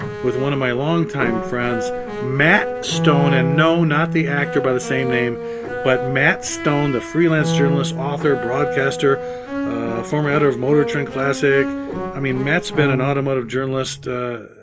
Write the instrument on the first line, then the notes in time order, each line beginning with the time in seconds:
double bass
0.00 G#3
1.23 F#3
1.66 B3
2.07 G#3
2.48 B3
2.90 E3
4.41 B3
4.82 A#3
5.67 B3
6.46 E4
7.37 E3
8.23 B3
9.46 C#4
9.85 F#3
10.31 G#3
10.68 A#3
11.10 C4
11.48 C#4
11.92 F#3
12.34 G#3
12.74 C#3